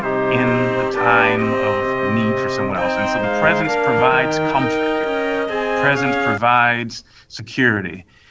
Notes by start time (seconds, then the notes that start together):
0.00 C3 D#4 G4 C5
0.50 C4
0.94 B3 D4 D5
1.37 C4 D#5
1.84 C3
2.76 C4 D#4 C5 G5
3.20 G#3 F5
3.66 A#3 D4 A#4
4.09 D#3 D#4 G5
4.56 D#4 A#4 D#5
5.04 C#4
5.48 C4 G#4 G#5
5.90 C#4 C#5 F5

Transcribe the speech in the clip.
in the time of need for someone else. And so the presence provides comfort, presence provides security,